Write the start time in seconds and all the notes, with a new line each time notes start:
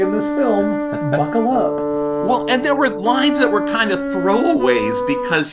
0.00 D4
1.50 D3
3.02 D4
3.80 C#4
4.58 B3